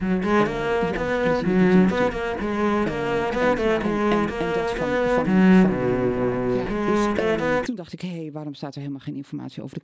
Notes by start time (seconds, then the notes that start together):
0.00 F#3
0.23 G#3
0.46 A#3
0.96 B3
1.44 F#3
1.90 B3
2.12 A#3
2.40 G#3
2.88 A#3
3.33 B3
3.57 A3
3.82 G#3
4.29 A#3
4.77 B3
5.26 F#3
5.68 B2
6.69 G#3
7.17 A3
7.39 B3